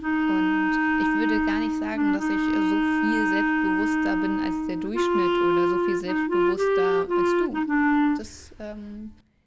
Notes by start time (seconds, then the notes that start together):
0.00 D#4
1.93 D4
2.17 D#4
4.93 F4
6.03 D#4
6.28 F4
6.56 G4
7.06 F4
7.51 D#4
7.65 D4